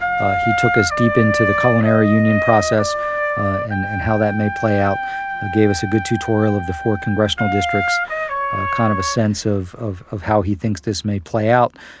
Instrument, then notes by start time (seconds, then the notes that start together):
trumpet
0.00 F5
0.89 D5
1.84 D#5
2.78 D5
3.68 G5
7.37 F5
8.09 D#5
8.28 C#5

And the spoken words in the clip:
Uh, he took us deep into the culinary union process uh, and, and how that may play out. Uh, gave us a good tutorial of the four congressional districts, uh, kind of a sense of, of, of how he thinks this may play out,